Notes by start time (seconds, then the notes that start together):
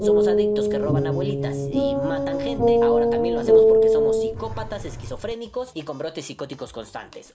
0.00 G#3
0.88 C#3
1.73 C#4
2.59 A#3
3.46 A3